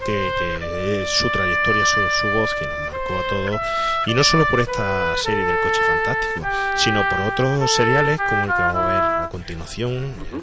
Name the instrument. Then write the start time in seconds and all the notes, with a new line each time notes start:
oboe
0.00 C5
0.60 D5
2.92 C5
3.51 E5
4.07 D5
4.66 B4
5.23 A4
6.42 G4
7.59 A4
8.17 G4
8.47 F4
8.73 E4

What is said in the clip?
que, que su trayectoria, su, su voz, que nos marcó a todos, y no solo por esta serie del coche fantástico, sino por otros seriales como el que vamos a ver a continuación, el